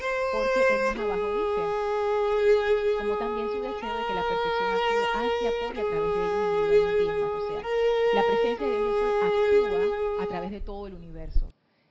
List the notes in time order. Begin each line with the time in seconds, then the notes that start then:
0.00 C5
0.96 G#4
3.81 A#4
5.75 G#4
7.62 A#4
8.57 G#4